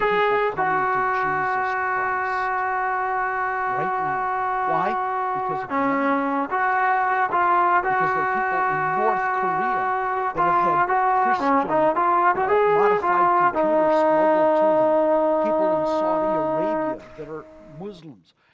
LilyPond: \new Staff \with { instrumentName = "trombone" } { \time 4/4 \tempo 4 = 113 gis'4 fis'2.~ | fis'1~ | fis'2~ fis'8. cis'4~ cis'16~ | cis'16 fis'4. f'4 fis'4~ fis'16~ |
fis'2.~ fis'8 f'8~ | f'8 fis'4 cis'8 dis'8 f'8. fis'16 gis'8~ | gis'8 f'4 dis'2~ dis'8~ | dis'1 | }